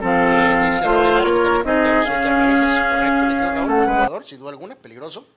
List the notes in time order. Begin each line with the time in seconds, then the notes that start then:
0.00 F3 C4 A4 F5
0.83 A3 F4 C5
1.22 A#3 A#4 C#5
1.64 C4 D#4 G#4 D#5
2.05 C#4 F5
3.67 A3 A4 F#5
3.86 G#3 B4